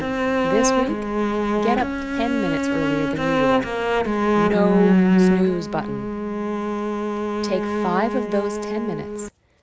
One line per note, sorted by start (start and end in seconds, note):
0.00 0.87 C4
0.87 1.78 G#3
1.80 3.16 C#4
3.17 3.62 C4
3.63 4.05 A#3
4.05 4.50 G#3
4.54 5.45 F#3
5.45 9.29 G#3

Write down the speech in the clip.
This week, get up 10 minutes earlier than usual. No snooze button. Take five of those 10 minutes